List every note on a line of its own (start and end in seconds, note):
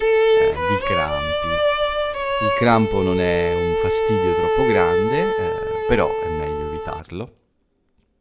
0.00 0.53 A4
0.55 0.80 B4
0.80 1.07 C#5
1.07 2.13 D5
2.13 2.67 C#5
2.70 7.00 A4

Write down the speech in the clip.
eh, di crampi. Il crampo non è un fastidio troppo grande, eh, però è meglio evitarlo